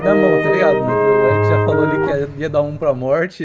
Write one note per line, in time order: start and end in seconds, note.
0.00 0.42 D#3
0.00 0.42 A#3
0.00 0.45 G4
0.00 0.85 D#5
0.42 0.84 G3
0.42 1.99 D#4
0.42 0.86 A#4
0.86 1.28 G#3
0.86 1.91 G#4
0.86 1.71 C5
1.28 1.68 G#2
1.68 2.10 D#3
1.68 2.13 A#4
1.91 2.12 G4
2.04 2.15 C#4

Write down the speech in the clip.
na mão, tá ligado, né? O Eric já falou ali que ia dar um pra morte,